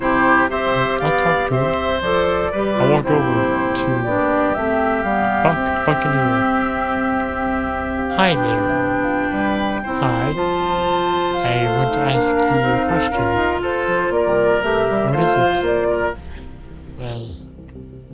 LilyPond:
<<
  \new Staff \with { instrumentName = "flute" } { \time 4/4 \tempo 4 = 119 c''4 e''4 f''4 e''4 | d''2 c''2 | d''4 e''4 f''4 e''4~ | e''1 |
f''8 g''2.~ g''8~ | g''8 a''2 f''4.~ | f''2. c''4 | d''4 e''4 f''4 d''4 | }
  \new Staff \with { instrumentName = "oboe" } { \time 4/4 g'4 c''4 d''4 c''4~ | c''4 b'4 g'2~ | g'1~ | g'1~ |
g'2~ g'8 b'4 c''8~ | c''1~ | c''8 ais'4 a'8 ais'4 a'4 | ais'2 c''4. ais'8 | }
  \new Staff \with { instrumentName = "clarinet" } { \time 4/4 e'4 g'2. | a'4 g'8 f'8 e'2 | d'4 c'4 b4 c'4~ | c'1~ |
c'8 d'2. e'8~ | e'8 f'2. dis'8 | d'4 dis'4 f'2~ | f'4 g'4 f'2 | }
  \new Staff \with { instrumentName = "bassoon" } { \time 4/4 c4 c'4 b4 c'4 | f4 g4 c2 | b4 a4 g4 c'4~ | c'1~ |
c'8 b2 g4 c'8~ | c'8 f2~ f8 a4 | ais4 c'4 cis'8 dis'8 f'8 f8 | ais4 a8 g8 a8 f8 ais4 | }
>>